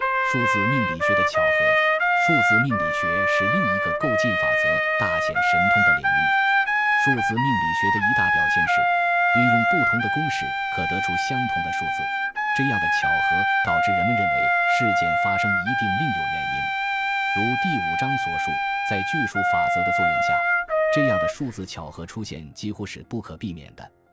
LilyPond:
\new Staff \with { instrumentName = "trumpet" } { \time 4/4 \tempo 4 = 90 c''4. d''8 dis''4 f''4 | d''2 dis''2 | f''4 g''4 gis''8. g''16 ais''4 | gis''4 f''2 g''4~ |
g''2~ g''8 gis''4 g''8~ | g''8 f''2. g''8~ | g''1~ | g''4 f''2 dis''4 | }